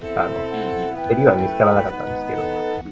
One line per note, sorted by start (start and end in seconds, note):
0.00 0.92 C4
0.00 1.88 E4
0.00 0.95 A4
0.00 0.47 E5
0.48 0.95 F#5
0.92 1.39 B3
0.92 2.33 B4
0.92 1.88 G5
1.41 1.88 A3
1.88 2.81 B3
1.88 2.81 D#4
1.88 2.81 F#5
2.33 2.80 A4